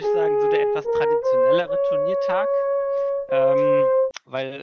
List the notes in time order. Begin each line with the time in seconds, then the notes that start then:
0.01 G#4
0.84 A#4
1.22 C5
1.66 C#5
3.28 C5